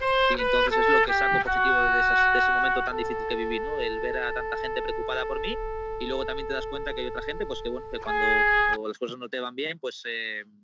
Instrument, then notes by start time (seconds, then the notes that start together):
oboe
0.00 C5
0.37 B4
0.70 A4
1.07 G4
1.46 F#4
2.90 A4
8.06 G#4